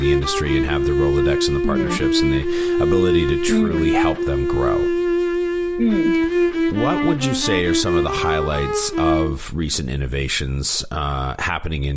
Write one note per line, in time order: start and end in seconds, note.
0.00 0.22 F4
0.23 0.44 G4
0.47 0.68 E4
0.68 1.75 F4
1.75 1.86 E4
1.88 1.98 D4
1.98 2.42 E4
2.42 3.71 F4
3.71 4.15 E4
4.15 5.89 F4
5.90 6.30 E4
6.30 6.52 F4
6.53 6.74 E4
6.74 7.17 D4
7.18 7.40 C4
7.41 7.63 D4
7.64 7.85 E4
7.85 8.07 F4
8.07 8.50 G4
8.51 8.92 G#4
8.92 9.36 E4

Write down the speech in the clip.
the industry and have the rolodex and the mm. partnerships mm. and the ability to truly mm. help them grow mm. what would you say are some of the highlights of recent innovations uh, happening in